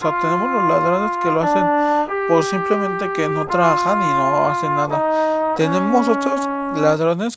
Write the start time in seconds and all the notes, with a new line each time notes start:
0.01 F4
1.41 D4
2.07 G4
3.49 F4
4.90 D#4
5.60 C#4